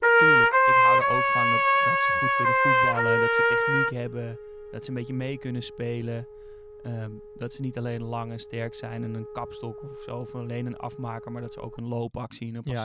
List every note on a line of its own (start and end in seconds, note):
0.02 0.51 A#4
0.52 1.00 C5
1.00 2.44 C#5
2.44 2.93 C5
2.96 3.93 A#4
3.93 11.79 G#4